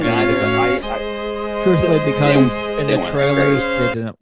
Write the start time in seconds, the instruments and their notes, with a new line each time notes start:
0.00 cello C#4, viola F4, violin C#5 F5
0.39 viola F#4
0.81 cello G#3, viola G#4, violin C5 D#5
3.14 cello C#4, violin C#5 F5
3.56 violin C5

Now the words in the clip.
didn't any of the either. I. I Truthfully, they- because in they the weren't that great. trailers they didn't